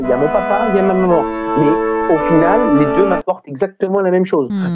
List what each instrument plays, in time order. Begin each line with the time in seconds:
0.00 bassoon G#3, clarinet B3, oboe B4, flute E5
1.08 bassoon A3, clarinet E4, oboe A4, flute C#5
2.14 bassoon B3, clarinet D4, flute D5
2.68 bassoon A3, clarinet C#4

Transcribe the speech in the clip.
Il y a mon papa, il y a ma maman, mais au final, les deux m'apportent exactement la même chose Hmm.